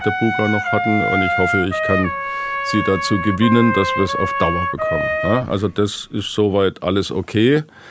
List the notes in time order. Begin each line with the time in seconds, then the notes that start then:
0.00 F#5
0.64 F5
1.70 D#5
2.04 C#5
3.40 C5
4.06 C#5
4.78 D#5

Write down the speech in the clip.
der Buga noch hatten. Und ich hoffe, ich kann sie dazu gewinnen, dass wir es auf Dauer bekommen. Ne? Also das ist soweit alles okay.